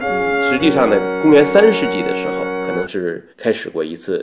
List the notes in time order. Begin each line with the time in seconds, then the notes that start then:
0.00 C#4 G#4 F5
0.57 F#3 A#4 F#5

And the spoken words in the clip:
嗯，实际上呢，公元三世纪的时候，可能是开始过一次。